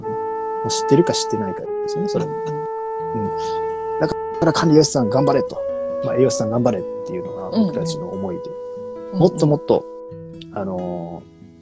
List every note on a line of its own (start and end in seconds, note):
0.02 1.64 A4
1.64 2.18 G#4
2.18 4.93 A4
4.96 5.51 B4
5.53 6.60 C#5
6.60 10.44 B4